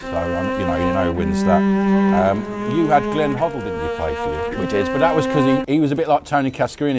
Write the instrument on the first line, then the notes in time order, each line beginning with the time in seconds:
cello
0.02 C4
1.15 G3
2.24 G#3
3.39 A#3
4.54 C4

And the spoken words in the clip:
So you know, you know who wins that. Um, you had Glenn Hoddle, didn't you, play for you? We did. But that was because he, he was a bit like Tony Cascarini.